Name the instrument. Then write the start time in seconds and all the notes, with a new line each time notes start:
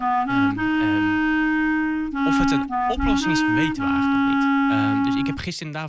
clarinet
0.00 B3
0.26 C#4
0.55 D#4
2.12 C#4
2.68 B3
2.96 C#4
3.20 D#4
3.76 C#4